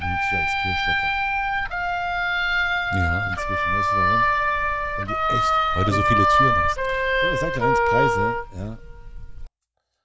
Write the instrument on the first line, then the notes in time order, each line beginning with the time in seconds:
oboe
0.00 G5
1.70 F5
3.36 D5
5.07 D#5
5.91 D5
6.76 C5
7.60 A#4